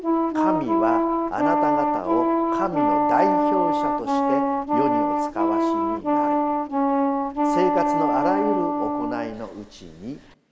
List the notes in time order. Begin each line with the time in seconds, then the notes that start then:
0.00 E4
0.32 D#4
0.63 E4
1.35 D4
2.02 E4
2.69 D4
4.01 C#4
4.64 D4
5.32 E4
6.01 D4
6.67 C#4
7.32 D4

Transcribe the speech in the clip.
神はあなた方を神の代表者として世にお使わしになる。生活のあらゆる行いのうちに